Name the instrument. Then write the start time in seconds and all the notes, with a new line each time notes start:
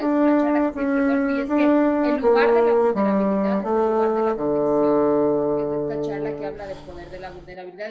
bassoon
0.00 D4
0.74 C#4
1.48 D4
2.21 A#3
2.94 G3
3.63 A3
4.36 D3